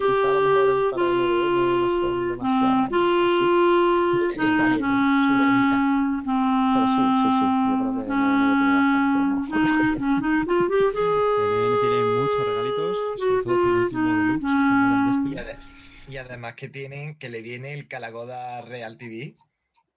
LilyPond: \new Staff \with { instrumentName = "clarinet" } { \time 4/4 \tempo 4 = 125 g'2 f'2~ | f'4 c'4 f'2~ | f'4 dis'4 cis'2~ | cis'4 c'2.~ |
c'8. cis'2. dis'16~ | dis'8. cis'8 dis'8 f'8 g'8 gis'4~ gis'16~ | gis'2.~ gis'8 fis'8 | f'4 dis'4 cis'2 | }